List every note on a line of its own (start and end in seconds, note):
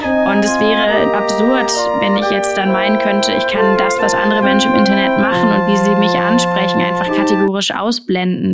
0.00 0.86 C4
0.00 0.44 D#4
0.00 1.74 D#5
0.00 0.87 G#5
0.44 0.89 F4
0.86 3.51 A#3
0.86 1.76 G4
0.86 2.19 A#5
1.74 2.21 F4
1.74 2.62 D5
2.20 2.65 G4
2.20 3.53 G5
2.65 3.53 E4
2.65 7.48 C5
3.53 3.97 A3
3.53 4.88 F4
3.53 3.77 A5
3.77 3.98 F5
3.97 4.41 A#3
3.97 4.42 A5
4.42 5.30 C4
4.42 5.29 G5
4.88 5.29 E4
5.29 7.06 F3
5.29 7.06 F4
5.29 7.48 A5
7.06 7.48 D#4
7.06 7.48 G4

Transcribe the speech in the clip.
Und es wäre absurd, wenn ich jetzt dann meinen könnte, ich kann das, was andere Menschen im Internet machen und wie sie mich ansprechen, einfach kategorisch ausblenden.